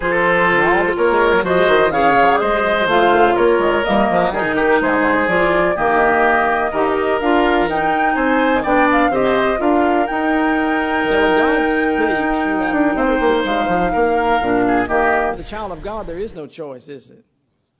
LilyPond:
<<
  \new Staff \with { instrumentName = "flute" } { \time 4/4 \tempo 4 = 125 c''2 cis''4 dis''4 | f''4 dis''4 f''4 cis''4 | dis''4 ais'4 c''4 d''4 | dis''2. f''4 |
g''4 gis''4 g''8 f''8 dis''4 | f''4 g''2.~ | g''1 | f''2. dis''4 | }
  \new Staff \with { instrumentName = "oboe" } { \time 4/4 a'2 ais'4 c''4 | cis''4 c''2 ais'4~ | ais'4 gis'8 g'8 gis'2 | g'2 ais'2~ |
ais'4 c''4 d''4 c''4 | ais'1~ | ais'2. c''4~ | c''4 ais'4. gis'8 g'4 | }
  \new Staff \with { instrumentName = "clarinet" } { \time 4/4 f'2. fis'4 | gis'2 f'2 | ais4 dis'2 f'4 | ais2 g'4 f'4 |
dis'2 d'4 g'4 | f'4 dis'2.~ | dis'1~ | dis'2 d'4 ais4 | }
  \new Staff \with { instrumentName = "bassoon" } { \time 4/4 f2 ais4 f8 dis8 | cis4 gis4 a4 ais8 gis8 | g8 f8 dis4 gis4 f4 | dis2 dis'4 d'4 |
dis'4 c'4 b4 c'4 | d'4 dis'2 dis4~ | dis4 dis'4. d'8 c'8 ais8 | gis8 f8 ais4 ais,4 dis4 | }
>>